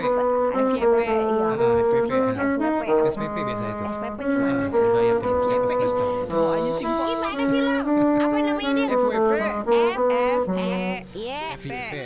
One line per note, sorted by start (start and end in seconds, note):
0.00 0.52 B3
0.52 0.78 C4
0.79 1.04 A#3
1.04 1.56 A3
1.56 2.08 A#3
2.08 2.35 C4
2.35 2.59 C#4
2.59 2.85 D#4
2.86 3.12 D#3
3.16 4.18 G#3
4.18 4.70 C#4
4.71 5.21 A#3
5.21 6.25 B3
6.29 6.81 E3
6.81 7.32 E4
7.32 7.84 C#4
7.84 8.61 D4
8.61 8.87 C#4
8.87 9.11 B3
9.11 9.37 A3
9.38 9.64 G#3
9.65 9.91 A#3
9.94 10.46 B3
10.46 10.98 F#3